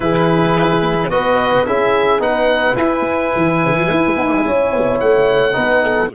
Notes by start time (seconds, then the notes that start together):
0.00 E3 E4 G#4 B4
1.08 B3 F#4 B4 D#5
1.65 C#4 E4 G#4 E5
2.19 B3 D#4 B4 F#5
2.75 E4 G#5
3.36 E3
3.90 E4
4.16 D#4
4.45 C#4 C#5
4.72 B3
4.99 A3 F#5
5.52 B3 D#4 B4
5.83 A4